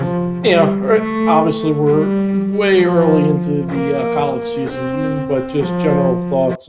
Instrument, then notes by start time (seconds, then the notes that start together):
double bass
0.00 F3
0.49 G3
0.94 A3
1.88 G3
2.79 F3
3.74 A#3
4.68 C4
5.61 F3